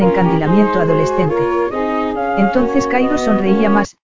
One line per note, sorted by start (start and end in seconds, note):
0.00 0.43 A#3
0.00 0.40 C#4
0.00 0.21 F4
0.00 0.41 A#4
0.21 0.42 G4
0.40 1.27 G#3
0.40 0.83 D#4
0.40 0.86 G#4
0.40 0.87 C5
0.86 1.27 F#4
0.86 1.29 G#4
0.86 1.29 C5
1.27 1.70 A#3
1.27 1.70 F4
1.27 1.71 A#4
1.27 1.70 C#5
1.70 2.14 C4
1.70 2.15 D#4
1.70 2.55 G#4
1.70 2.13 D#5
2.14 2.56 C#4
2.14 3.01 C#4
2.14 2.56 F5
2.55 3.00 A#3
2.55 3.84 F#4
2.55 2.99 C#5
2.99 3.43 B3
2.99 3.42 B3
2.99 3.42 D#5
3.42 3.85 A#3
3.42 3.85 C#4
3.42 3.85 C#5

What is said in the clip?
encandilamiento adolescente. Entonces Cairo sonreía más,